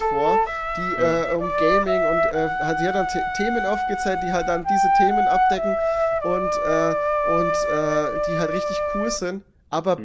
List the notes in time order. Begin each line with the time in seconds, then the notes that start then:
0.00 A4
0.46 E5
1.39 D5
1.85 E5
2.32 F#5
4.64 G5
5.09 F#5
5.55 E5
6.20 D5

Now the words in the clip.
vor, die Ja. äh, um Gaming und äh, hat sie hat dann The Themen aufgezählt, die halt dann diese Themen abdecken und äh, und äh, die halt richtig cool sind, aber Hm.